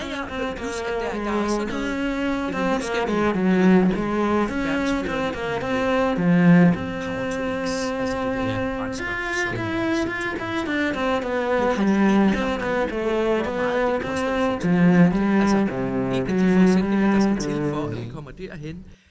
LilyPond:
\new Staff \with { instrumentName = "cello" } { \time 4/4 \tempo 4 = 107 cis'8 c'8 ais4 gis4 cis'4~ | cis'8 c'8 ais8 gis8 fis4 gis4 | cis'4 c'8 ais8 c'4 f4 | c'1 |
f'4 e'4 f'8 e'8 d'8 c'8 | b4 g4 c'8 b8 a4 | b4 c'4 f4 g4 | c4 fis4 g4 d4 | }